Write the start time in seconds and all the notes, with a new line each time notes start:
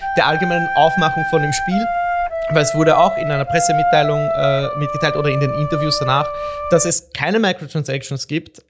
0.00 G5
1.70 F5
2.29 E5
3.46 F5
4.03 E5
4.61 D5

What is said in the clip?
der allgemeinen Aufmachung von dem Spiel. weil es wurde auch in einer Pressemitteilung äh, mitgeteilt oder in den Interviews danach, dass es keine Microtransactions gibt.